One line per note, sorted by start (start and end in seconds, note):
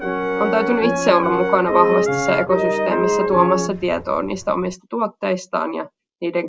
0.00 0.81 F#3
0.00 1.66 C#4
0.00 0.81 A#4
0.00 0.81 F#5
0.81 1.22 F3
0.81 1.22 C#5
0.81 1.22 G#5
1.22 1.65 F#3
1.22 1.62 A#4
1.22 1.64 F#5
1.62 2.07 G#3
1.62 2.06 C4
1.62 2.45 G#4
1.62 2.05 D#5
2.05 2.47 C#3
2.05 2.47 C#4
2.05 2.46 F5
2.47 2.88 G3
2.47 3.29 D#4
2.47 2.90 A#4
2.47 2.90 D#5
2.89 3.30 G#3
2.89 3.72 G#4
2.89 3.30 C5
3.29 3.74 F3
3.29 3.70 C#4
3.29 3.72 C#5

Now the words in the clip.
on täytynyt itse olla mukana vahvasti se ekosysteemissä tuomassa tietoa niistä omista tuotteistaan ja niiden